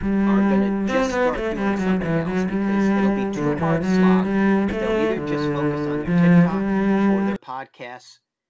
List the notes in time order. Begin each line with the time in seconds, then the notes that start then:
0.02 G3
0.88 C4
1.10 B3
1.36 A3
1.56 G3
1.78 F#3
2.04 E3
2.26 F#3
2.49 G3
3.35 D3
3.59 E3
3.81 F#3
4.23 G3
4.71 A3
5.16 D3
6.06 F3
6.49 G3